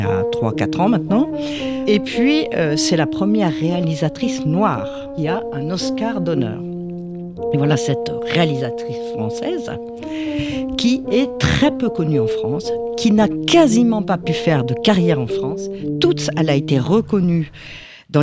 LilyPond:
\new Staff \with { instrumentName = "tuba" } { \time 4/4 \tempo 4 = 114 ais4 dis4 dis'8 d'8 c'4 | ais4 dis'2 cis'4 | c'4 cis'4 ais4 c'4 | f2 ais2~ |
ais2. dis'8 d'8 | c'4 b4 c'8 ais8 a4 | ais4 dis4 f4 ais4~ | ais8 a8 g4 d4 dis4 | }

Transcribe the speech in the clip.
a 3-4 ans maintenant. Et puis, euh, c'est la première réalisatrice noire qui a un Oscar d'honneur. Et voilà cette réalisatrice française qui est très peu connue en France, qui n'a quasiment pas pu faire de carrière en France. Toute, elle a été reconnue dans